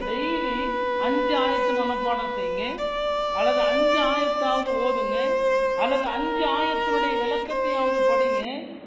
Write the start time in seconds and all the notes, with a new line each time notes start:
0.00 B4
2.77 D5
4.65 C5
6.05 A#4
7.49 C5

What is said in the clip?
டெய்லி அஞ்சு ஆயத்து மனப்பாடம் செய்யுங்க. அல்லது அஞ்சு ஆயத்தாவது ஓதுங்க. அல்லது அஞ்சு ஆயத்தினுடைய விளக்கத்தையாவது படிங்க.